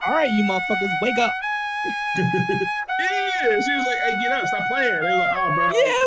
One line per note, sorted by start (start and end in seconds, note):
0.01 1.41 F#5
1.41 2.84 G#5
2.87 5.01 F#5
5.01 5.35 F5
5.35 5.70 C#5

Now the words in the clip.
"All right, you motherfuckers, wake up." yeah, she was like, "Hey, get up, stop playing." They were like, "Oh, bro." Yeah,